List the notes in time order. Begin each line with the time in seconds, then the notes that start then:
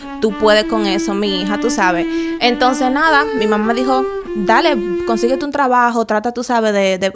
0.00 C#4
0.28 D4
0.61 E4
1.24 D4
1.80 E4
2.41 D4
3.06 A4
3.62 G4
4.26 F4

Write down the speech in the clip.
tú puedes con eso, mi hija, tú sabes. Entonces, nada, mi mamá me dijo, dale, consíguete un trabajo, trata, tú sabes, de, de